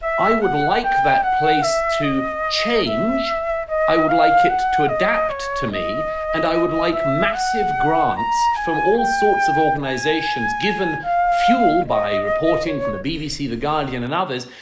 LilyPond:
\new Staff \with { instrumentName = "flute" } { \time 4/4 \tempo 4 = 147 e''4 fis''4 g''4 fis''4 | e''4 dis''2 e''4~ | e''4 dis''4 f''4 fis''4 | dis''4 cis''4 dis''2~ |
dis''4 e''4 fis''2 | ais''4 gis''4 g''2 | gis''2. f''4~ | f''4 dis''2 cis''4 | }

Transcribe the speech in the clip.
I would like that place to change. I would like it to adapt to me, and I would like massive grants from all sorts of organizations given fuel by reporting from the BBC, The Guardian, and others,